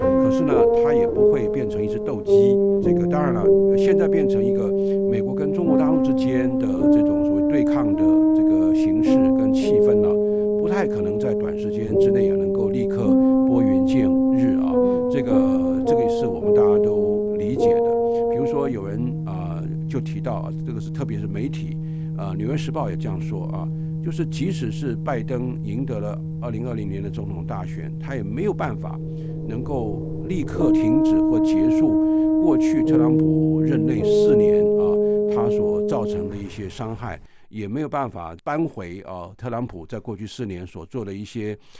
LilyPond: \new Staff \with { instrumentName = "tuba" } { \time 4/4 \tempo 4 = 53 c'8 ais8 gis4 g8 f8 g4~ | g4 c'4 d'4 dis'4 | c'8 gis2 g4 c'8~ | c'4 b8 c'8 ais8 gis4 ais8~ |
ais8 dis2.~ dis8~ | dis1~ | dis2. dis'4~ | dis'4 dis4 gis2 | }